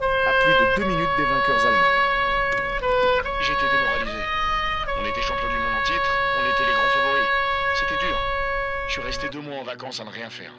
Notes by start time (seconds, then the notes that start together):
0.00 C5
0.80 C#5
2.81 B4
3.24 C#5
4.05 D#5
4.86 C#5